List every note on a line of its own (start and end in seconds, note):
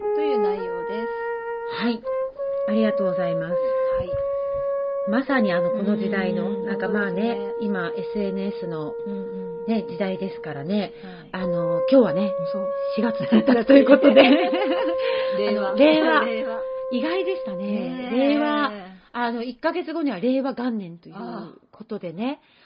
0.00 0.57 G#4
0.57 2.02 A#4
2.03 2.32 C5
2.35 3.48 C#5
3.48 4.05 C5
4.05 5.22 C#5
5.26 5.83 C5
5.83 11.36 A#4
11.39 11.97 C5
11.97 13.65 C#5
13.65 18.60 C5